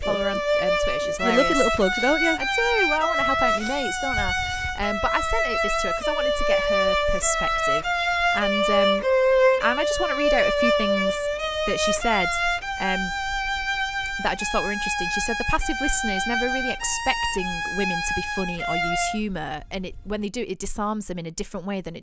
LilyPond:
\new Staff \with { instrumentName = "violin" } { \time 4/4 \tempo 4 = 100 d''2 e''4 fis''4 | g''4 e''4 fis''2 | e''2 d''2 | e''4 f''4 d''4 c''4 |
d''2. dis''4 | f''4 g''2. | gis''2 g''2 | ais''4 gis''2 f''4 | }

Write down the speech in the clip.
Follow her on um, Twitter. She's hilarious. You love your little plugs, don't you? I do. Well, I want to help out my mates, don't I? Um, but I sent it this to her because I wanted to get her perspective, and um, and I just want to read out a few things that she said. Um, that I just thought were interesting. She said the passive listener is never really expecting women to be funny or use humor, and it when they do, it disarms them in a different way than it